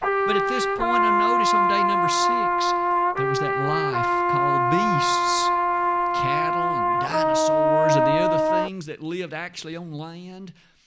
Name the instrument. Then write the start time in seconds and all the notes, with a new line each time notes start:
trombone
0.03 G4
0.79 F4
3.15 G4
3.93 F4
7.12 D#4